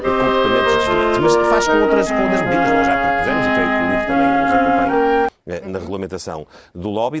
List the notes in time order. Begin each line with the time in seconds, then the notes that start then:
0.00 C4 G4 C5 D#5
0.64 A#3
0.84 A3 F4
1.20 A#3 A#4 D5
1.64 D#3 D#4 D#5
1.84 C#4
2.05 G#3 C4 G#4
2.25 F#3
2.45 F3 C#4 F5
2.65 D#3
2.87 C#3
3.25 G#3 C4 D#5
4.06 C#4 F5
4.48 C4
4.86 A#3 A#4 G5